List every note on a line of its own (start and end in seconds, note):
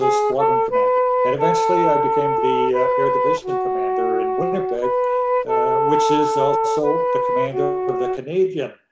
0.00 0.34 G#4
0.37 0.69 A4
0.69 1.36 B4
1.36 2.71 A4
2.71 3.39 B4
3.41 4.77 F#4
4.80 5.45 B4
5.45 6.81 A4
6.81 7.48 B4
7.48 8.17 F#4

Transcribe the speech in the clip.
a squadron commander. And eventually I became the uh, Air Division commander in Winnipeg, uh, which is also the commander of the Canadian